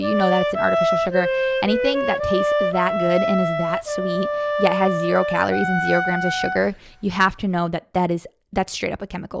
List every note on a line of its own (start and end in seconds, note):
0.00 0.53 D5
0.53 1.08 E5
1.09 1.64 C5
1.65 1.93 B4
1.93 2.19 C#5
2.19 2.72 D5
2.72 3.82 E5
3.85 5.49 D5
5.49 6.59 F#5